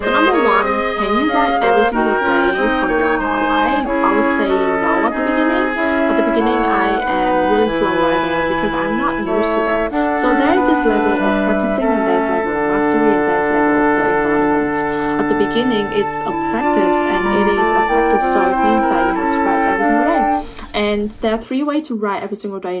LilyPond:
<<
  \new Staff \with { instrumentName = "flute" } { \time 4/4 \tempo 4 = 94 dis''2 f''4 g''4~ | g''4 gis''4 cis''4 dis''4~ | dis''4 e''4 fis''2 | gis''2~ gis''8 e''4 fis''8~ |
fis''4. e''2 fis''8~ | fis''1~ | fis''4 a''2 ais''8 a''8 | g''2 a''8 g''8 f''8 g''8 | }
  \new Staff \with { instrumentName = "oboe" } { \time 4/4 c''8 cis''8 dis''4. c''8 ais'4 | dis''8 cis''8 c''4 gis'4 a'4 | gis'2 cis''4 b'4~ | b'2~ b'8 cis''4 a'8~ |
a'8 b'2 a'4.~ | a'1~ | a'2 d''2~ | d''4 c''8 ais'8 a'2 | }
  \new Staff \with { instrumentName = "clarinet" } { \time 4/4 gis'2. fis'8 f'8 | dis'2 e'4 fis'8 e'8 | dis'4 e'2 dis'4 | e'2.~ e'8 d'8~ |
d'2~ d'8 cis'4 d'8~ | d'1~ | d'4. e'8 f'2 | e'8 f'8 e'2 d'4 | }
  \new Staff \with { instrumentName = "bassoon" } { \time 4/4 gis8 ais8 c'8 gis8 cis'8 ais8 dis'8 cis'8 | c'8 ais8 gis4 cis'2 | c'4 cis'4 a4 b4 | e2~ e8 a4 d'8 |
cis'8 b8 a8 g4 a4 d8~ | d1~ | d2 d'4 g8 a8 | ais8 c'4. cis'4 d'4 | }
>>